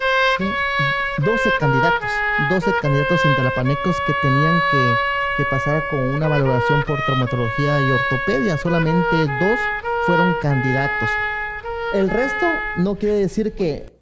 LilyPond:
\new Staff \with { instrumentName = "oboe" } { \time 4/4 \tempo 4 = 149 c''4 cis''2 c''4 | ais'4 gis'4. ais'8 c''4~ | c''4 cis''2.~ | cis''2.~ cis''8 b'8 |
ais'4 dis''4 cis''2~ | cis''4. b'8 ais'4 gis'4~ | gis'8 ais'4. gis'2~ | gis'4 ais'4 gis'2 | }